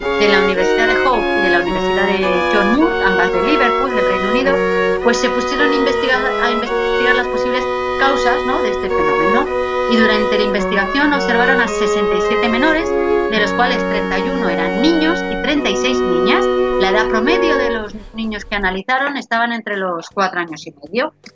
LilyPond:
<<
  \new Staff \with { instrumentName = "oboe" } { \time 4/4 \tempo 4 = 108 f''4 fis''4 gis''4 ais''4 | gis''4 fis''4 e''4 dis''4 | cis''4 dis''2 e''4 | fis''4 dis''2. |
cis''4 dis''2 cis''4 | fis''4 dis''2 cis''4~ | cis''2 fis''2 | dis''2. cis''4 | }
  \new Staff \with { instrumentName = "viola" } { \time 4/4 cis''4 ais'8 c''8 cis''2 | d''4 cis''2 b'4 | ais'4 b'2. | cis''4 b'2. |
cis''4 b'2 cis''4~ | cis''2 c''4 gis'4 | ais'1 | fis'1 | }
  \new Staff \with { instrumentName = "horn" } { \time 4/4 gis'4 fis'4 f'4 fis'4 | f'4 fis'2.~ | fis'2. gis'4 | fis'1~ |
fis'1 | ais'4 gis'4. fis'8 f'4 | cis'1 | b2. cis'4 | }
  \new Staff \with { instrumentName = "bassoon" } { \time 4/4 cis4 dis'4 cis4 fis4 | b4 ais2 b4 | fis4 b4 ais4 gis4 | ais4 b2. |
ais4 b2 fis8 gis8 | fis4 gis2 cis4 | fis1 | b,2 b4 ais4 | }
>>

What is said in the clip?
de la Universidad de Hope y de la Universidad de John Moore, ambas de Liverpool, del Reino Unido, pues se pusieron a investigar, las posibles causas ¿no? de este fenómeno. Y durante la investigación observaron a 67 menores, de los cuales 31 eran niños y 36 niñas. La edad promedio de los niños que analizaron estaban entre los 4 años y medio.